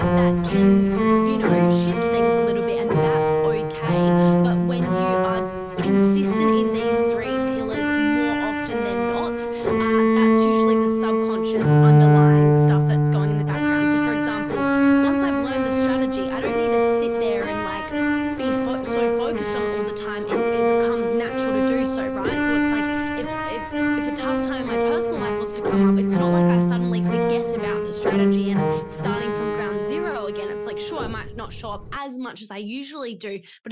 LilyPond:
\new Staff \with { instrumentName = "double bass" } { \time 4/4 \tempo 4 = 62 f8 g8 a8 f8 ais4 dis4 | f4 fis4 g8 a8 ais8 c'8 | d'4 ais4 a2 | d2 d'4 cis'4 |
c'4 ais4 dis'8 d'8 c'8 ais8 | gis4 ais4 c'4 d'4 | dis'8 d'8 c'8 ais8 gis8 g8 f4 | ais8 gis8 g8 dis8 gis2 | }